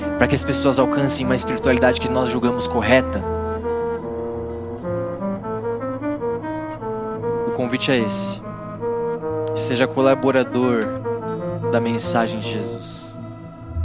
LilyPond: \new Staff \with { instrumentName = "bassoon" } { \time 4/4 \tempo 4 = 150 d'4 cis'4 d'4 g8 a8 | ais4 a4 b4 c'4 | a4 ais4 ais,2 | f4 g8 a8 ais8 c'8 d'8 ais8 |
dis'4 a4 ais4 gis4 | g4 gis4 ais4 dis4~ | dis4 dis'4 cis'16 dis'16 cis'8 c'8 ais8 | a8 f8 ais4 f4 ais,4 | }